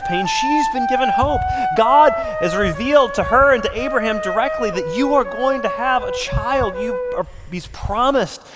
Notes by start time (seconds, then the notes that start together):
0.00 G5
0.23 A5
0.74 G5
1.27 F#5
1.76 E5
2.23 D#5
2.73 C#5
3.75 D#5
4.73 B4
5.23 C#5
5.98 B4
6.25 C#5
6.73 B4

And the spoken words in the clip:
pain, she's been given hope. God has revealed to her and to Abraham directly that you are going to have a child. You are, he's promised